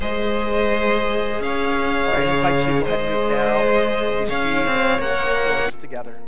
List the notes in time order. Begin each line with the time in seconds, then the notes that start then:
0.00 G#3 G#4 C5 D#5
1.40 C#4 C#5 F5
2.16 C#3
2.83 G#3 C5 D#5
4.28 C#4 C#5 F5
4.65 C4
4.98 A#3 A#4 F#5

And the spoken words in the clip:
In Jesus' name, amen. All right, I invite you to go ahead and move now and receive, and then we'll, we'll close together.